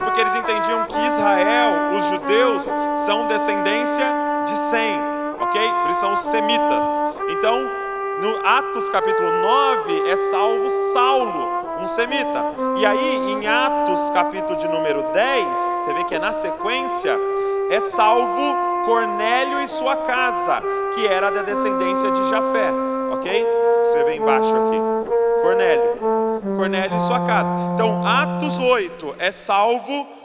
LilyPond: \new Staff \with { instrumentName = "trombone" } { \time 4/4 \tempo 4 = 67 fis'8 e'8 d'4. cis'8 d'4~ | d'2 f'4 d'4 | g'2 a'4 g'4~ | g'8 f'8 e'8 d'8 c'4 d'4 |
dis'4 f'4 dis'8 f'8 g'4 | f'2 dis'8 f'8 g'4 | c'2 ais4 a4 | ais4 a8 g8 f2 | }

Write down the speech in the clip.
porque eles entendiam que Israel, os judeus, são descendência de Sem, ok? Por isso são os semitas. Então, no Atos capítulo 9, é salvo Saulo, um semita. E aí, em Atos capítulo de número 10, você vê que é na sequência, é salvo Cornélio e sua casa, que era da descendência de Jafé, ok? Vou escrever embaixo aqui. Cornélio. Cornélio e sua casa. Então, Atos 8 é salvo